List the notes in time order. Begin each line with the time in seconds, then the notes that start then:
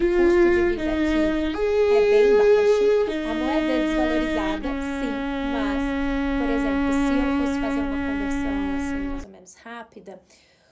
0.00 F4
0.77 D#4
1.53 G#4
3.07 D#4
4.62 C#4